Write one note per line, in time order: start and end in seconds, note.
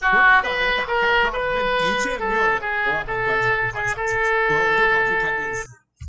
0.01 0.43 F#4
0.43 0.86 B4
0.87 1.31 A#4
1.32 2.19 B4
2.19 2.60 A4
2.60 3.04 G#4
3.07 3.73 A4
3.73 3.95 G#4
3.96 5.66 A4